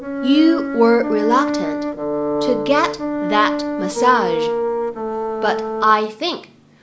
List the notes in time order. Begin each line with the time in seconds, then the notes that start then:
0.00 C#4
1.01 D4
1.95 D3
2.97 D4
3.94 A#3
4.94 A3